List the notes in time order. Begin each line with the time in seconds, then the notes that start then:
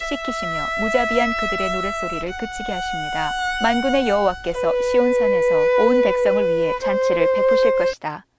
0.00 E5
2.27 F#5
4.53 B4
6.80 C5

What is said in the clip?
식히시며 무자비한 그들의 노랫소리를 그치게 하십니다. 만군의 여호와께서 시온산에서 온 백성을 위해 잔치를 베푸실 것이다.